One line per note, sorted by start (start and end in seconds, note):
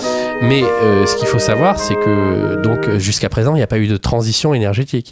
0.00 0.59 B3
0.00 0.61 D#4
0.00 0.31 F#4
0.00 0.60 D#5
0.31 0.60 G#4
0.60 0.90 A#3
0.60 1.19 F4
0.60 1.77 A#4
0.60 1.19 D5
0.91 1.20 G#3
1.19 1.79 G3
1.19 2.96 D#4
1.19 1.78 D#5
1.77 2.36 G#3
1.77 2.65 G#4
1.77 2.37 C5
2.36 2.95 D#3
2.36 3.00 A#4
2.66 2.95 G4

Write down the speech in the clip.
Mais euh, ce qu'il faut savoir, c'est que donc jusqu'à présent, il n'y a pas eu de transition énergétique.